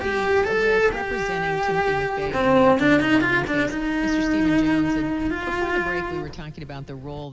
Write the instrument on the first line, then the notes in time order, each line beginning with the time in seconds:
cello
0.00 G4
0.44 A4
0.91 G4
2.33 C4
2.79 D4
3.00 D#4
3.20 F4
3.46 D4
3.70 D#4
5.30 F4